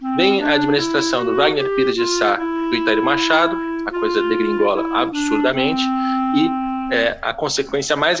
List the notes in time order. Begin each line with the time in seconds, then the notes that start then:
0.00 C4
0.38 D4
0.77 E4
1.15 F#4
1.56 G4
1.96 F4
2.36 E4
3.90 F4
4.73 E4
5.11 D4
5.51 C4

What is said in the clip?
vem a administração do Wagner Pires de Sá do Itair Machado, a coisa degringola absurdamente, e é, a consequência mais